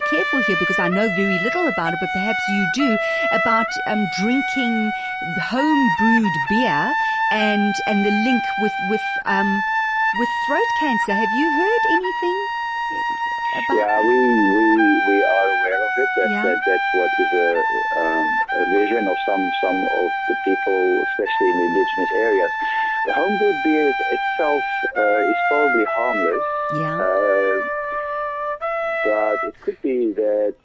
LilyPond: \new Staff \with { instrumentName = "trumpet" } { \time 4/4 \tempo 4 = 65 d''4 e''4 fis''4 e''4 | fis''2 ais''8 a''16 ais''16 a''4 | g''2 a''4 ais''4 | a''4 ais''2 a''4 |
g''4 fis''4 g''4 a''4 | g''2. a''4~ | a''4 g''2 f''4 | e''8 d''2~ d''8 e''4 | }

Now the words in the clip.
careful here because I know very little about it, but perhaps you do about um, drinking home brewed beer and and the link with with um, with throat cancer. Have you heard anything? Yeah, we, we, we are aware of it. That, Yeah. that that's what is a, um, a vision of some, some of the people, especially in the indigenous areas. The homebrewed beer itself, uh, is probably harmless. Yeah. Uh, but it could be that,